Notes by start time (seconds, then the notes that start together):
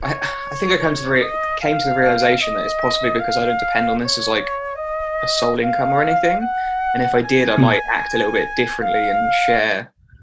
0.01 C#5
1.20 D#5
1.60 F5
2.40 D#5
3.19 F5
4.03 C#5
4.75 D#5
5.61 F5
6.39 F#5
7.22 G#5
8.80 F5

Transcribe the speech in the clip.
I, I think I came to the re- came to the realization that it's possibly because I don't depend on this as like a sole income or anything. And if I did, I Hmm. might act a little bit differently and share